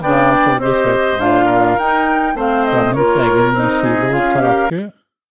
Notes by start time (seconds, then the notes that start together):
0.00 B3 D4 D5 G5
0.57 C4 G4 C5 D#5
1.19 D4 F4 F5
1.45 A#4
1.78 D#4 G5
2.34 A3 C4 C5 F5
2.64 D#5
2.93 A#3 F4 A#4 C#5
3.52 C4 D#4 D#5
3.83 G#4
4.09 F4 F5
4.17 C#4
4.38 G4 A#4